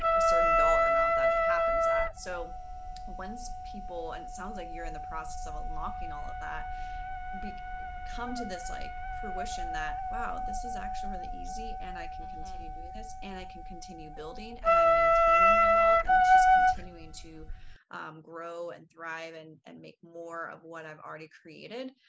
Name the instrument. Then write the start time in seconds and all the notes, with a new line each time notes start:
flute
0.00 E5
2.08 F#5
14.63 E5
16.06 F#5